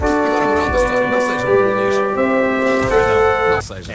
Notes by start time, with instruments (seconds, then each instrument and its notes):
0.00 tuba D4, trombone F#4, horn A4, trumpet D5
0.71 tuba B3, horn B4
1.45 tuba G3, trombone G4
2.15 tuba C4, horn C5, trumpet E5
2.89 tuba A3, trombone A4, trumpet F#5